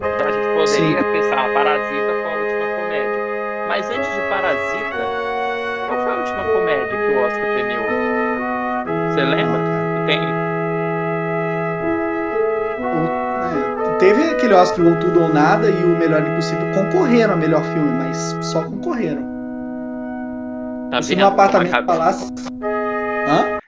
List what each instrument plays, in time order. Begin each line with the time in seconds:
0.00 tuba G#3, trombone G#4, horn C5, trumpet D#5
3.93 tuba C#4, horn C#5, trumpet E5
4.91 tuba A#3, trombone F#4, trumpet F#5
5.89 tuba B3, horn B4, trumpet D#5
6.43 tuba A3
6.89 tuba G#3, trombone G#4
7.87 tuba B3, trombone A4
8.37 trombone F#4
8.85 tuba E3, trombone G#4, trumpet E5
11.82 tuba E4
12.30 tuba A3
12.76 tuba B3, trombone F#4
13.52 trombone G#4
13.76 trombone A4, trumpet D#5
14.27 trombone B4
14.51 trombone A4
14.77 tuba E3, trombone G#4, trumpet E5
18.67 tuba B3, trombone D#4, trumpet F#5
22.61 trombone G#4, trumpet D#5